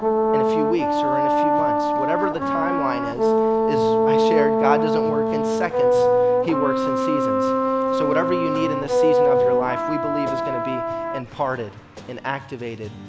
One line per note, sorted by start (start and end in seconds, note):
0.00 0.77 A3
0.77 2.35 D4
2.38 3.14 C#4
3.14 5.69 A3
5.69 6.48 B3
6.49 8.86 C4
8.86 9.65 B3
9.67 11.25 E4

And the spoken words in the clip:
in a few weeks or in a few months. Whatever the timeline is, is I shared, God doesn't work in seconds, He works in seasons. So, whatever you need in this season of your life, we believe is going to be imparted and activated